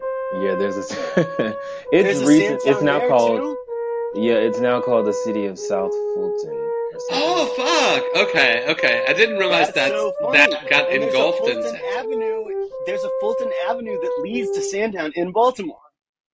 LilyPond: \new Staff \with { instrumentName = "horn" } { \time 4/4 \tempo 4 = 130 c''2 cis''2 | b'1 | ais'4 b'2. | gis'2 ais'4 b'4~ |
b'2. c''4 | d''4 cis''4 d''4 c''4~ | c''4 d''8 b'8 a'4 g'8 c''8~ | c''2 b'4 g'4 | }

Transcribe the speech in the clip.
Yeah, there's a. it's There's a recent. Sandtown It's now called. too? Yeah, it's now called the city of South Fulton or. Oh fuck. Okay, okay. I didn't realize That's that so that got And there's a engulfed in Fulton Avenue. There's a Fulton Avenue that leads to Sandtown in Baltimore.